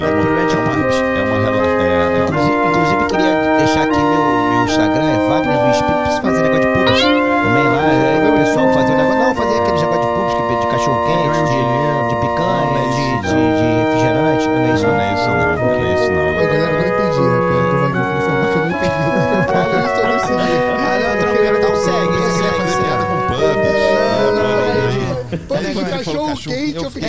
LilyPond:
<<
  \new Staff \with { instrumentName = "trumpet" } { \time 4/4 \tempo 4 = 77 dis''2. f''4 | g''4 ais''4 g''2 | dis''4 f''4 g''4 a''4 | ais''1~ |
ais''4 g''2 f''4 | dis''2 cis''4 fis''4 | gis''4 fis''8 e''8 dis''2 | cis''2 dis''4 b'4 | }
  \new Staff \with { instrumentName = "horn" } { \time 4/4 ais'4 c''2 ais'4~ | ais'2~ ais'8 c''8 d''4 | c''4. ais'4. c''4 | d''1~ |
d''4 ais'2~ ais'8 gis'8 | fis'4 b'2 ais'4 | cis''2 b'2~ | b'2 ais'4 gis'4 | }
  \new Staff \with { instrumentName = "trombone" } { \time 4/4 g'2 gis'4 f'4 | dis'4 f'4 dis'4 d'4 | g'4 f'4 dis'2 | f'1~ |
f'4 dis'2 d'4 | dis'4 gis'2 cis'4 | e'4 fis'2 gis'4~ | gis'4 fis'4 dis'2 | }
  \new Staff \with { instrumentName = "tuba" } { \time 4/4 dis'4 c'2 d'4 | dis'4 d'4 dis'4 b4 | c'4 d'4 dis'8 d'8 c'4 | ais1~ |
ais4 dis'2 ais4 | b8 ais8 gis8 fis8 f4 fis4 | cis'8 b8 ais4 b4 gis4 | f4 fis4 g4 gis4 | }
>>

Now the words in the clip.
É, É uma, problema de é uma, pubis. É uma relação. É, é um- Inclusive, inclusive, queria deixar aqui meu, meu Instagram, é Wagner Luiz Pinto, precisa fazer negócio de pubs também lá. É, problema o de pessoal fazer um negócio. Não, fazer aqueles negócio de pubs, que- de cachorro ganham quente, de, de picanha, Não, não é de, isso, não. de, de refrigerante. Ah, não é isso, não, não? não é isso não, Não, cara. ok. Não é isso não. É É, galera, eu não entendi a piada É. do Vaguinho. Eu queria informar que eu não entendi. Eu falo isso ou não segui. Ah, não, tranquilo. Então segue. Pensei que ele ia fazer piada com pubs. Não, né? não, Pub Pub falou cachorro quente, eu fiquei.